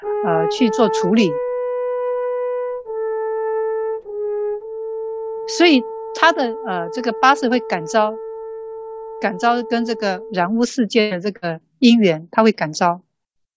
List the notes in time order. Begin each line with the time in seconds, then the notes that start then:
0.02 G#4
0.56 A4
1.15 B4
2.85 A4
4.04 G#4
4.60 A4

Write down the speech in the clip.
呃去做处理，所以他的呃这个八识会感召，感召跟这个染污世界的这个因缘，他会感召。